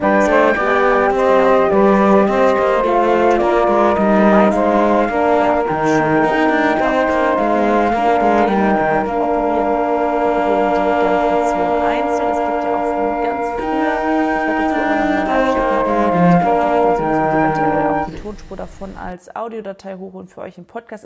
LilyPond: <<
  \new Staff \with { instrumentName = "flute" } { \time 4/4 \tempo 4 = 106 g''2 dis''4 d''4 | dis''4 f''4 d''4 dis''4 | f''2 g''2~ | g''4 f''2 g''4 |
f''1~ | f''1 | g''1 | f''2 g''2 | }
  \new Staff \with { instrumentName = "saxophone" } { \time 4/4 b'8 c''8 d''4 c''4 b'4 | c''2 ais'2 | c''4 ais'2. | c''2 ais'2~ |
ais'1~ | ais'1~ | ais'2. c''4~ | c''4 ais'2. | }
  \new Staff \with { instrumentName = "horn" } { \time 4/4 d'4 g'2.~ | g'4 f'2 dis'4~ | dis'4 d'4 dis'2~ | dis'2 d'4 dis'4 |
d'1~ | d'1 | dis'1~ | dis'4 d'4 dis'4 d'4 | }
  \new Staff \with { instrumentName = "cello" } { \time 4/4 g8 a8 b4 c'4 g4 | c'8 ais8 a4 ais8 gis8 g4 | gis4 ais4 dis4 dis'8 d'8 | c'8 ais8 gis4 ais8 gis8 g8 dis8 |
ais1~ | ais1 | dis'2 d'4 c'8 ais8 | gis8 f8 ais4 dis2 | }
>>